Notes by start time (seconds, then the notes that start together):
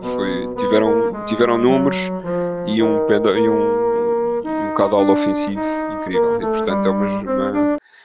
0.00 B2
0.55 B3
0.83 A#3
1.11 G#3
1.67 F#3
2.22 F3
2.77 D#3
3.33 A#3
4.43 D#4
4.95 D4
5.55 D#4
6.12 A#3
6.40 A3
6.67 G3
7.25 C4
7.52 D4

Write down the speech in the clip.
Foi, tiveram, tiveram números e um, e um, e um caudal ofensivo incrível. E, portanto, é, uma, uma,